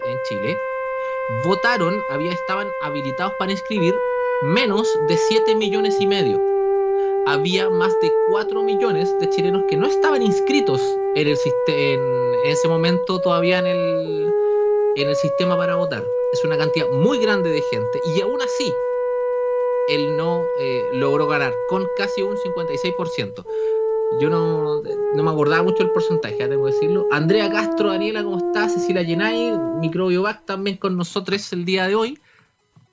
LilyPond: \new Staff \with { instrumentName = "horn" } { \time 4/4 \tempo 4 = 64 c''1 | b'4 a'4 g'2 | a'4 g'2. | b'2 cis''4 gis'4 |
cis''4 b'2.~ | b'1~ | b'4 a'4. gis'8 a'4 | gis'4 e'4 f'4 e'4 | }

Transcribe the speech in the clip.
en Chile, votaron, había, estaban habilitados para inscribir menos de 7 millones y medio. Había más de 4 millones de chilenos que no estaban inscritos en, el, en, en ese momento todavía en el, en el sistema para votar. Es una cantidad muy grande de gente y aún así él no eh, logró ganar con casi un 56%. Yo no, no me acordaba mucho el porcentaje, ya tengo que decirlo. Andrea Castro, Daniela, ¿cómo estás? Cecilia Yenay, Microbiovac también con nosotros el día de hoy.